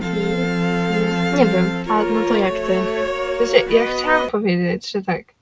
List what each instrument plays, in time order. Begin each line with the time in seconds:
0.00 cello F3, viola C4, violin A4 F5
1.85 cello A#3, viola F4, violin A#4 C#5
2.44 cello A3, viola F#4, violin C#5
3.06 cello A#3
3.68 cello B3, violin B4 D#5